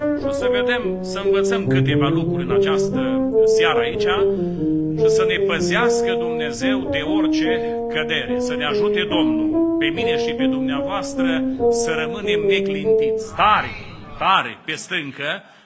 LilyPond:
\new Staff \with { instrumentName = "tuba" } { \time 4/4 \tempo 4 = 145 d'8 cis'8 b4 fis4 g4 | c8 d8 e8 f8 g4 c'4 | a4 ais8 gis8 g8 f8 dis4 | a4 g8 f8 ais2 |
c'8 cis'8 dis'4 ais2 | b4 gis4 dis'4 e'4 | ais4 c'4 cis'4 c'4 | ais4. gis8 g4 a4 | }